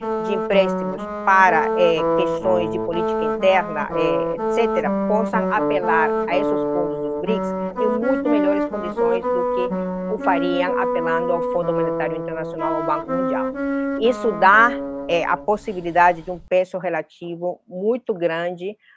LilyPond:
\new Staff \with { instrumentName = "bassoon" } { \time 4/4 \tempo 4 = 124 a4 fis4 gis4 a4 | e4 a,4 a4 gis4 | e4 a4 g4 fis8 d8 | a4 d2 fis4 |
b8 cis'8 d'4 gis8 ais8 b4 | fis4 cis'4 b2 | e2 e'4 c'4 | cis'4 gis4 cis2 | }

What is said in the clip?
de empréstimos para é, questões de política interna, é, etc., possam apelar a esses fundos dos BRICS em muito melhores condições do que o fariam apelando ao Fundo Monetário Internacional, ao Banco Mundial. Isso dá é, a possibilidade de um peso relativo muito grande